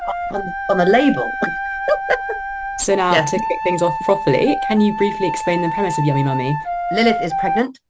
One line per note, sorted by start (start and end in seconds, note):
0.00 0.32 F5
0.32 2.85 G5
2.89 4.45 A5
4.45 4.75 G5
4.75 6.64 A5
6.64 7.27 F5
7.29 7.59 G5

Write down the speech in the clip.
on on the label. So now yeah. to kick things off properly, can you briefly explain the premise of Yummy Mummy? Lilith is pregnant.